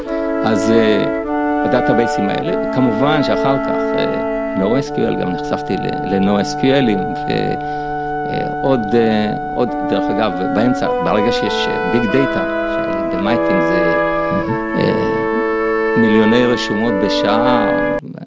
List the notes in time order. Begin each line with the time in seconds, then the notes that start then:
0.00 C#4 E4 A4 E5
1.23 D4 F#5
2.43 A3 C#4 E5
4.82 D3 D4 F#5
9.64 D4
10.27 C#4
10.81 B3 B4
11.44 A3
12.05 G#3 E4 E5
13.22 E3 G#4 D5
14.42 A3 A4 C#5
16.83 B3 D4 D5
17.43 G#4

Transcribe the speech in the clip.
אז הדאטאבייסים האלה, כמובן שאחר כך, NoSQL, גם נחשפתי ל-NoSQLים, ועוד, עוד, דרך אגב, באמצע, ברגע שיש big data, שהיה לי ב myThings. מיליוני רשומות בשעה,